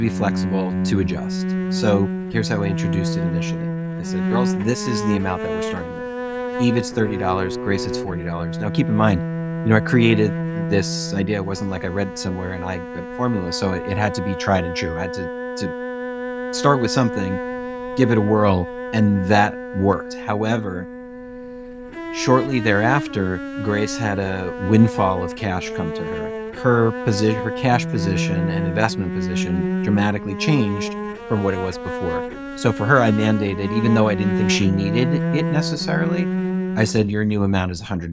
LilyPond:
\new Staff \with { instrumentName = "cello" } { \time 4/4 \tempo 4 = 52 fis,4 fis4 e4. fis8 | gis8 a8 b4 b,4 e4~ | e2 b2~ | b1~ |
b2. e'8 dis'8 | cis'4 b4 a4 b4 | e4 fis4 gis4 ais8 b8 | cis'4 gis8 fis8 e4 fis4 | }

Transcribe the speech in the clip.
be flexible to adjust. So, here's how I introduced it initially. I said, girls, this is the amount that we're starting with. Eve, it's $30. Grace, it's $40. Now, keep in mind, you know, I created this idea. It wasn't like I read it somewhere and I got a formula. So it, it had to be tried and true. I had to, to start with something, give it a whirl, and that worked. However, shortly thereafter, Grace had a windfall of cash come to her. Her position, her cash position and investment position dramatically changed from what it was before. So for her, I mandated, even though I didn't think she needed it necessarily, I said your new amount is hundred